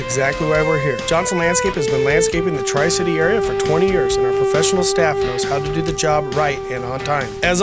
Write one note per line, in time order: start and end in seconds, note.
0.00 1.16 C5
1.16 1.74 B4
1.76 2.34 A4
2.34 7.49 G4